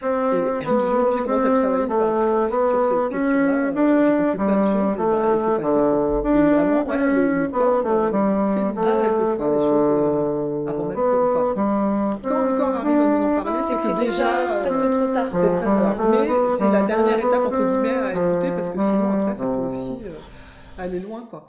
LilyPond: \new Staff \with { instrumentName = "bassoon" } { \time 4/4 \tempo 4 = 96 c'4 b4 c'4 a4 | b4 cis'4 d'4 g4 | a4 d4 d'4 cis'4 | b8 a8 g4 a4 d4~ |
d4. b4 g4 c'8~ | c'8 d'4 e'4 f'4 c'8~ | c'8 f8 g8 a8 b8 g8 a8 b8 | c'4 f4 g4 c4 | }